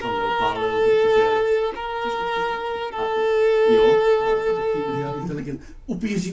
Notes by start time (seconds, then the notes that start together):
0.00 A#4
0.55 A4
1.75 A#4
2.91 A4